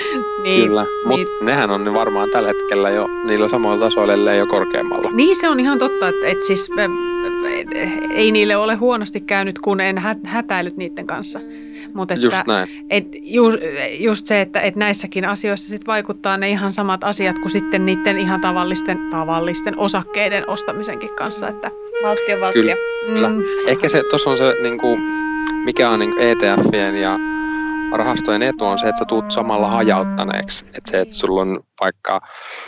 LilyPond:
\new Staff \with { instrumentName = "clarinet" } { \time 4/4 \tempo 4 = 63 gis'2 g'4 f'4~ | f'2 g'4 f'4 | dis'4 d'2.~ | d'1~ |
d'2 dis'2~ | dis'4 gis'2 ais'4~ | ais'8 g'8 gis'8 ais'8 dis'4 f'4 | dis'2 ais8 gis8 g4 | }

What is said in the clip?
Niin, Kyllä, mutta nehän on varmaan tällä hetkellä jo niillä samoilla tasoilla, ellei jo korkeammalla. Niin se on ihan totta, että, että siis äh, äh, ei niille ole huonosti käynyt, kun en hä- hätäillyt niiden kanssa. Mutta että, Just näin. Et ju, just se, että et näissäkin asioissa sit vaikuttaa ne ihan samat asiat kuin sitten niiden ihan tavallisten, tavallisten osakkeiden ostamisenkin kanssa. Mm. Että, Maltti on valttia. Kyllä. mm, Ehkä se, tuossa on se, niin kuin, mikä on niin ETFien ja rahastojen etu on se, että sä tuut samalla hajauttaneeksi. Että se, että Niin. sulla on vaikka